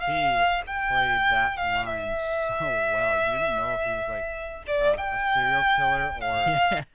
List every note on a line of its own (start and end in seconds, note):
0.00 0.62 F5
0.66 1.56 G5
1.56 1.85 F5
1.85 4.64 E5
4.67 4.97 D5
4.97 6.20 G5
6.20 6.81 F5